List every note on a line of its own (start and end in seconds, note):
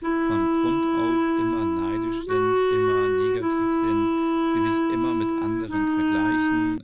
0.02 2.26 E4
2.26 3.39 F#4
3.40 5.66 E4
5.68 6.78 D#4